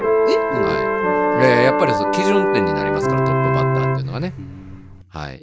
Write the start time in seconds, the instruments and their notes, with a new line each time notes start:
0.00 tuba A3, trombone E4, horn A4, trumpet C5
0.53 tuba G3
1.01 tuba F#3, trombone D4
2.01 tuba G3, horn G4, trumpet B4
3.01 tuba C3, trombone E4, trumpet C5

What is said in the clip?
え？なんで？はい。えーやっぱりそう基準点になりますから、トップバッターっていうのがね。はい。